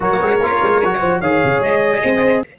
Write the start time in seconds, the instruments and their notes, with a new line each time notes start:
0.00 tuba F#3, trombone F#4, horn A#4, trumpet C#5
0.21 tuba G#3
0.39 tuba A#3, trombone F4
0.62 tuba G#3
0.82 tuba F#3, trombone F#4
0.98 tuba F3, horn C5
1.20 tuba D#3, trombone G#4, horn C#5, trumpet F5
1.44 tuba C#3
1.60 tuba G#3, trumpet D#5
2.03 tuba C4, horn C5